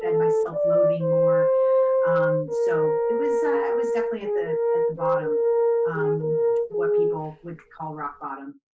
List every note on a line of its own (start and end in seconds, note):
0.00 0.50 A4
0.52 0.99 D5
0.99 2.47 C5
2.47 4.21 A#4
4.21 4.46 G#4
4.46 4.95 A#4
4.97 5.21 C5
5.21 5.94 A#4
5.94 6.19 G#4
6.20 6.69 A#4
6.70 7.20 G#4